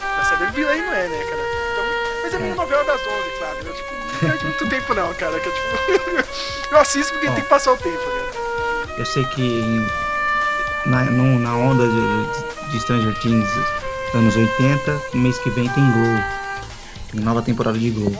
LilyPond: \new Staff \with { instrumentName = "oboe" } { \time 4/4 \tempo 4 = 115 g'4 c''8 gis'8 ais'2~ | ais'4 c''2 cis''4~ | cis''2 c''2 | cis''2. b'4 |
ais'4 dis''4 d''2~ | d''2 ais'2 | dis''4. d''4 c''4.~ | c''4 b'4 g'2 | }